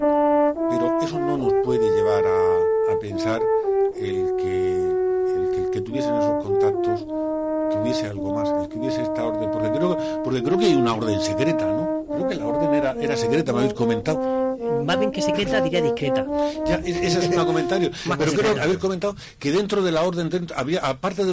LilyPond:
\new Staff \with { instrumentName = "horn" } { \time 4/4 \tempo 4 = 107 d'4 e'4 f'8 g'8 a'4~ | a'4. e'8 a'8 g'8 fis'4~ | fis'2~ fis'8 d'4 g'8 | f'8 dis'2 d'4 dis'8~ |
dis'2~ dis'8 f'4 dis'8~ | dis'4. d'16 c'16 d'4 ais4 | gis8 ais8 c'4 ais8 c'8 d'8 c'8 | ais8 c'8 d'8 dis'8 f'2 | }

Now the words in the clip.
pero eso no nos puede llevar a, pensar el que, el que el que tuviesen esos contactos que hubiese algo más, el que hubiese esta orden, porque creo que, porque creo que hay una orden secreta, ¿no? Creo que la orden era, era secreta, me habéis comentado. Más bien que secreta, diría discreta. Ya, e- ese es un comentario. Más Pero que creo haber comentado que dentro de la orden, dentro- había, aparte de